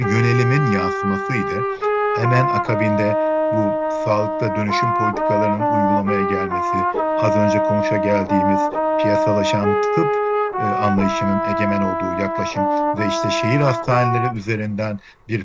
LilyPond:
\new Staff \with { instrumentName = "trombone" } { \time 4/4 \tempo 4 = 134 g'1 | gis'4 f'4 dis'2~ | dis'2~ dis'8 f'4 dis'8~ | dis'8 d'4 g'4 f'4 dis'8~ |
dis'2~ dis'8 d'4 dis'8~ | dis'4. gis'2 fis'8~ | fis'8 e'2.~ e'8 | d'4 e'2 fis'4 | }